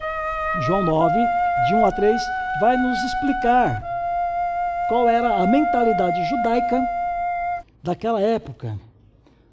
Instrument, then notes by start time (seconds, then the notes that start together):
flute
0.00 D#5
0.99 F5
1.89 F#5
3.81 F5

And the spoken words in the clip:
João 9, de 1 a 3, vai nos explicar qual era a mentalidade judaica daquela época